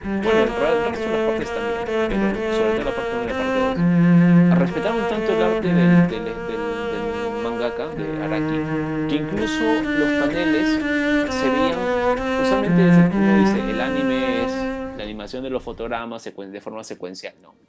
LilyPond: \new Staff \with { instrumentName = "cello" } { \time 4/4 \tempo 4 = 128 g8 a8 ais4 a4 ais4 | a8 g8 a4 ais4 c'4 | f2 ais4 a4 | f4 ais2.~ |
ais4 dis2. | dis'4 d'4 dis'4 d'4 | c'4 b4 c'4 f4 | g4 c'2. | }